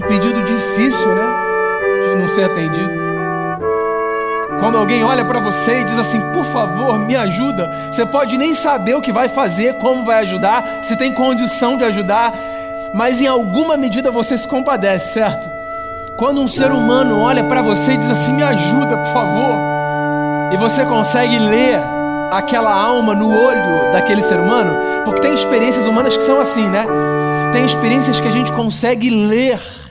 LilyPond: <<
  \new Staff \with { instrumentName = "trumpet" } { \time 4/4 \tempo 4 = 67 d''1 | cis''4 d''2. | e''1~ | e''1~ |
e''2~ e''8 fis''4.~ | fis''1~ | fis''2 g''4 fis''4 | e''2 d''2 | }
  \new Staff \with { instrumentName = "horn" } { \time 4/4 b'4 a'4 b'8 a'8 g'4 | a'1~ | a'1~ | a'1~ |
a'1~ | a'1~ | a'2 b'4 fis'4 | b'4 a'2. | }
  \new Staff \with { instrumentName = "trombone" } { \time 4/4 g'4 a'4 g'4. fis'8 | e'4 fis'2. | cis'1~ | cis'1~ |
cis'2~ cis'8 d'4.~ | d'1~ | d'1~ | d'4 cis'4 fis'2 | }
  \new Staff \with { instrumentName = "tuba" } { \time 4/4 g4 fis4 g4 e4 | a4 d2. | a1~ | a1~ |
a2~ a8 d4.~ | d1 | d'4 cis'4 b4 a4 | g4 a4 d2 | }
>>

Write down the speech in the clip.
pedido difícil, né? de não ser atendido. Quando alguém olha para você e diz assim, por favor, me ajuda, você pode nem saber o que vai fazer, como vai ajudar, se tem condição de ajudar, mas em alguma medida você se compadece, certo? Quando um ser humano olha para você e diz assim, me ajuda, por favor, e você consegue ler aquela alma no olho daquele ser humano, porque tem experiências humanas que são assim, né? Tem experiências que a gente consegue ler